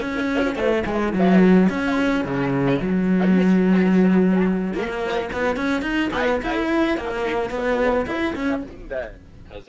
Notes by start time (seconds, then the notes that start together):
0.00 C#4
0.55 A3
0.86 G#3
1.13 F#3
1.69 C#4
2.24 C#3
2.81 F#3
4.73 A#3
5.33 B3
5.56 C#4
5.82 D#4
6.13 B3
6.42 E4
6.97 A#3
7.50 B3
8.06 E4
8.35 C#4